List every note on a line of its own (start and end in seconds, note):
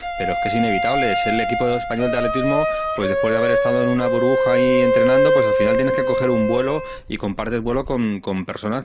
0.00 1.99 F5
1.99 2.99 D#5
3.01 3.98 C#5
3.98 6.98 C5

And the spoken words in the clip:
pero es que es inevitable. Es el equipo español de atletismo, pues después de haber estado en una burbuja ahí entrenando, pues al final tienes que coger un vuelo y compartes vuelo con, con personas